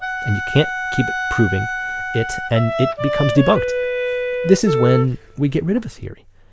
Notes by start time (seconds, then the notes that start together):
0.00 F#5
2.53 E5
2.96 D5
3.36 C#5
3.54 B4
4.64 A4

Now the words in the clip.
and you can't keep it proving it and it becomes debunked. This is when we get rid of a theory